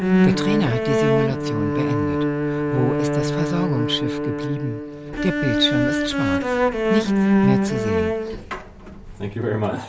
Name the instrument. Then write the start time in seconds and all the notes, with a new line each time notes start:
cello
0.00 F#3
0.32 D3
0.68 A3
1.30 D3
5.16 D4
6.10 C#4
6.41 B3
6.72 A3
7.05 G3
7.68 A3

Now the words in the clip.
Der Trainer hat die Simulation beendet. Wo ist das Versorgungsschiff geblieben? Der Bildschirm ist schwarz. Nichts mehr zu sehen. Thank you very much.